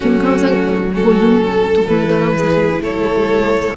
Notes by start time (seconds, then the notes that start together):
0.00 F#3 A3 C#4 F#4
0.92 C#4 F#4 A4
1.43 A4
1.86 E3 E4 B4
2.36 G#4
2.81 A3 A4 C#5